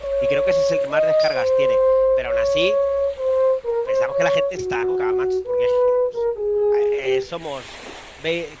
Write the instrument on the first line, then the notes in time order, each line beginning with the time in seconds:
horn
0.00 C#5
0.89 D#5
1.33 C5
2.23 C#5
3.16 C5
3.64 A#4
3.85 C5
4.08 C#5
4.54 F#4
5.45 B4
6.13 A#4
6.35 G#4
7.03 G4